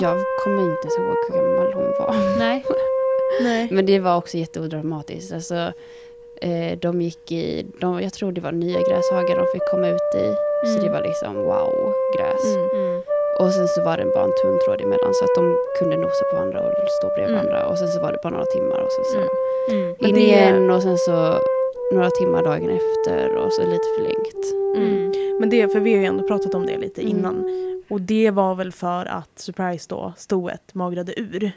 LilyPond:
\new Staff \with { instrumentName = "horn" } { \time 4/4 \tempo 4 = 69 c''4 ais'8 c''8 cis''4 c''4 | ais'1~ | ais'2 c''4 d''4~ | d''4 c''2 d''4 |
c''4 b'4 cis''4 d''4~ | d''4 c''2 b'4 | c''4 b'4 a'2 | g'2. fis'4 | }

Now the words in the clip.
Jag kommer inte ens ihåg hur gammal hon var. Nej. Nej. Men det var också jätteodramatiskt. Alltså, eh, de gick i, de, jag tror det var nya gräshagar de fick komma ut i. Så Mm. det var liksom wow, gräs. Mm. Mm. Och sen så var det bara en tunn tråd emellan så att de kunde nosa på varandra och stå bredvid Mm. varandra. Och sen så var det bara några timmar och sen så Mm. Mm. Men in igen och sen så några timmar dagen efter och så lite förlängt. Mm. Mm. Men det, för vi har ju ändå pratat om det lite Mm. innan. Och det var väl för att Surprise då, stoet, magrade ur.